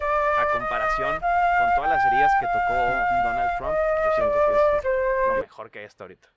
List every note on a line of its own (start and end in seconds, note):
0.00 0.59 D5
0.59 1.19 D#5
1.21 1.81 F5
1.82 2.42 G5
2.42 3.62 F5
3.62 4.20 D#5
4.20 4.80 D5
4.83 5.41 C5